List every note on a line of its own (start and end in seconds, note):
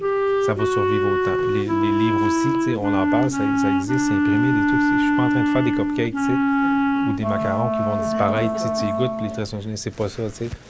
0.00 0.56 G4
0.56 1.65 F#4
1.65 2.76 E4
2.80 3.29 D4
3.29 3.85 C#4
3.85 6.08 D4
6.12 7.20 C#4
7.20 9.42 A3